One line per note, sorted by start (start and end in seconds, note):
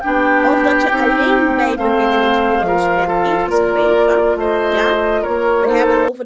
0.00 0.90 B3
0.00 0.89 D4
0.00 1.77 G4
0.00 1.74 G5
0.89 1.77 C4
0.89 1.76 D#4
1.75 2.61 A3
1.75 2.64 C4
1.75 2.65 C5
1.75 3.49 F5
2.61 3.48 F3
2.61 5.66 F4
2.67 3.07 A#4
3.07 3.49 A4
3.49 4.35 A#3
3.49 4.36 A#4
3.49 4.37 D5
4.35 5.22 A3
4.35 5.21 C5
4.35 5.24 D#5
5.21 6.08 A#3
5.21 5.65 A#4
5.21 5.67 C#5
5.66 6.08 D#4
5.66 6.08 A4
5.66 6.08 C5